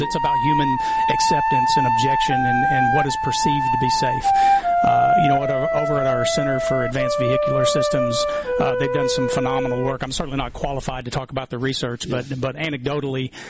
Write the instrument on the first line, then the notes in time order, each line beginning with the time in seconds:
flute
0.00 A#5
0.76 A5
2.29 G5
3.06 A5
4.22 G5
4.62 F5
5.39 E5
6.95 D5
8.44 B4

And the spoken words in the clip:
It's about human acceptance and objection and, and what is perceived to be safe. Uh, you know, at our, over at our Center for Advanced Vehicular Systems, uh, they've done some phenomenal work. I'm certainly not qualified to talk about the research, but but anecdotally,